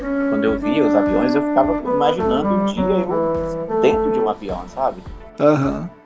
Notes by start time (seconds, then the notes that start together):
0.00 C#4
0.60 D4
1.84 B3
2.17 A3
2.42 G3
2.76 F#3
3.07 E3
3.67 A3